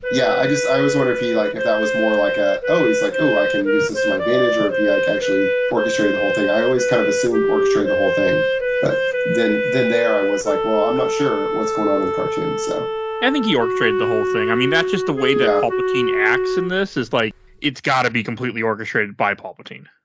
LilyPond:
\new Staff \with { instrumentName = "clarinet" } { \time 4/4 \tempo 4 = 115 b'2. c''4~ | c''4 b'4 c''4 ais'8 c''8 | d''4 c''4 b'4 c''4~ | c''4 b'4 g'4 c''4~ |
c''8 b'8 c''8 b'2~ b'8 | a'1~ | a'2 fis'2~ | fis'4 gis'4 fis'2 | }